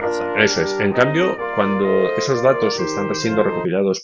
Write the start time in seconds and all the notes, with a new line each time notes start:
0.00 A#3 D4 F4 A#4
0.44 G3 G4
0.92 C4 D#4 D#5
1.18 A4
1.37 A#3 F4 A#4 D5
1.82 A3 C5 D#5
2.31 A#3 A#4 D5
2.75 D#3 G4 C5
3.22 F3 F4 A4
3.49 D#4